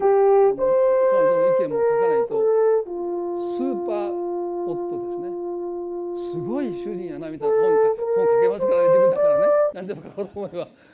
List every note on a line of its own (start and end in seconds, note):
0.00 0.56 G4
0.57 1.70 C5
1.70 2.27 A#4
2.30 2.86 A4
2.86 7.40 F4
7.40 7.97 A4
7.98 8.55 A#4
8.58 9.15 C5
9.15 9.72 D5